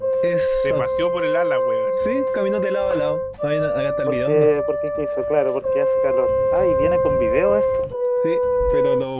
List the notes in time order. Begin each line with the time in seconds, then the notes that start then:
0.00 C5
3.38 D5
5.63 C5
7.90 B4